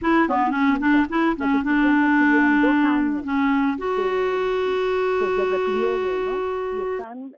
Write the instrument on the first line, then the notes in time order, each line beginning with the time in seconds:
clarinet
0.01 E4
0.28 B3
0.50 C#4
0.79 D4
1.09 E4
1.36 C#4
1.63 D4
3.23 C#4
3.78 F#4